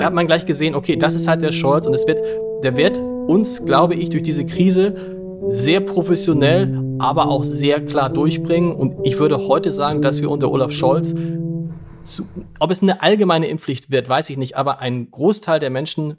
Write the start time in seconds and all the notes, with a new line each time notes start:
0.00 F#3
0.92 E3
1.81 A3
2.71 B3
3.61 E3
4.53 F#3
5.40 G3
6.31 C3
7.17 D3
8.09 E3
8.52 F#3
8.97 G3
9.90 D3
10.77 E3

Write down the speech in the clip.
da hat man gleich gesehen, okay, das ist halt der Scholz und es wird, der wird uns, glaube ich, durch diese Krise sehr professionell, aber auch sehr klar durchbringen. Und ich würde heute sagen, dass wir unter Olaf Scholz zu, ob es eine allgemeine Impfpflicht wird, weiß ich nicht, aber ein Großteil der Menschen,